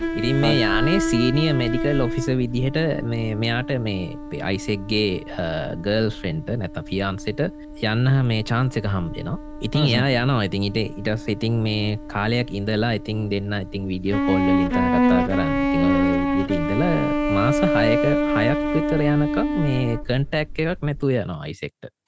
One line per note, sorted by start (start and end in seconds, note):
0.00 2.32 E4
2.32 14.09 D4
14.11 14.70 C#4
14.70 15.29 B3
15.30 16.48 C#4
16.48 20.01 D4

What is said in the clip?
ඉතින් මේ යානේ සීනිය මෙඩිකල් ඔෆිස විදිහට මේ මෙයාට මේ අයිසෙක්ගේ ගර්ල් ෆ්‍රෙන්ට නැත ෆියන්සට යන්න මේ චාන්සක හම්බෙනවා. ඉතින් එයා යනවා. ඉතින් ඉට ඉටස් ඉතින් මේ කාලයක් ඉඳලා ඉතින් දෙන්න ඉතින් විඩියෝ කෝල්ල ලින්ත කතා කරන්න. ඉතිං විදියට ඉඳල මාස හයක හයක් විතර යනකම් මේ කන්ටැක් එකක් නැතු යනවා අයිසෙක්ට.